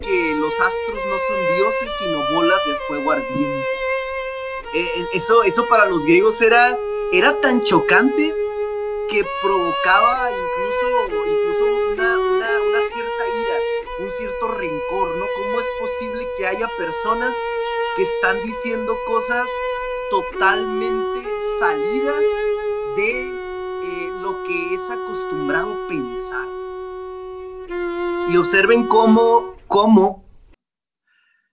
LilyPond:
\new Staff \with { instrumentName = "violin" } { \time 4/4 \tempo 4 = 65 ais'4 c''4 d''4 c''4~ | c''4 ais'2 gis'4~ | gis'2 cis''4 b'4 | gis'4 fis'8 gis'8 ais'4 b'4~ |
b'2 ais'2 | b'2 fis'4 gis'4~ | gis'4 fis'2.~ | fis'2 f'4 fis'4 | }